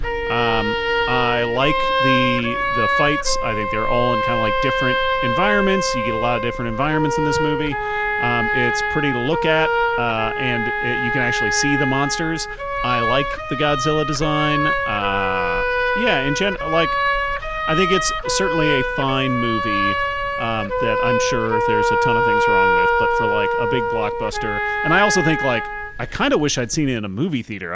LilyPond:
\new Staff \with { instrumentName = "oboe" } { \time 4/4 \tempo 4 = 74 ais'2 c''4 cis''4 | c''1~ | c''8 ais'4 gis'2 ais'8~ | ais'8 gis'2. cis''8~ |
cis''8 dis''4 cis''4 b'4.~ | b'8 cis''4 dis''4 b'4 cis''8~ | cis''4. b'4 ais'4.~ | ais'2 gis'2 | }